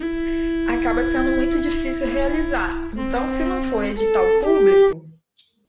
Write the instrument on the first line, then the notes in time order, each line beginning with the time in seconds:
viola
0.00 E4
2.95 C4
3.97 A4
4.43 G4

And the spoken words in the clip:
acaba sendo muito difícil realizar. Então, se não for edital público,